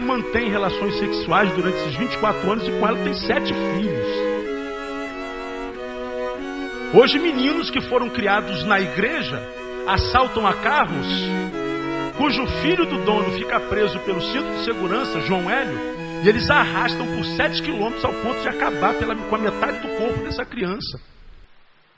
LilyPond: <<
  \new Staff \with { instrumentName = "violin" } { \time 4/4 \tempo 4 = 94 b'2 cis''8 dis''8 e''4 | dis''4 cis''4 b'4 e''4~ | e''4 dis''4 fis''4. e''8 | dis''1 |
e''4 fis''4 e''4 dis''4 | cis''4 dis''4 e''4 fis''4~ | fis''4 gis''2. | e''4 fis''4 e''2 | }
  \new Staff \with { instrumentName = "violin" } { \time 4/4 fis'4 gis'4 ais'8 c''8 cis''8 b'8 | a'8 gis'8 ais'4 gis'2 | fis'1~ | fis'2. b'4~ |
b'4 ais'4 gis'8 ais'8 b'4 | ais'4 b'2 cis''4 | b'1 | cis''4 a'4 b'4 a'4 | }
  \new Staff \with { instrumentName = "viola" } { \time 4/4 dis'4. e'8 fis'4 gis'4 | fis'4 e'4 dis'4 cis'4~ | cis'4 b4 cis'8 b8 cis'4 | b2. fis'4 |
gis'4 cis'8 dis'8 e'4 fis'4~ | fis'2 e'2 | dis'4 e'2.~ | e'4 d'2 cis'4 | }
  \new Staff \with { instrumentName = "cello" } { \time 4/4 b8 ais8 gis4 dis4 cis4 | fis4 g4 gis4 cis'4 | ais4 b4 ais2 | b2.~ b8 ais8 |
gis4 fis4 cis4 dis8 e8 | fis4 b4 gis4 a4 | b4 e2. | a4 d'4 gis4 a4 | }
>>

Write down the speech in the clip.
mantém relações sexuais durante esses 24 anos e com ela tem sete filhos. Hoje, meninos que foram criados na igreja assaltam a carros, cujo filho do dono fica preso pelo cinto de segurança, João Hélio, e eles arrastam por sete quilômetros ao ponto de acabar pela, com a metade do corpo dessa criança.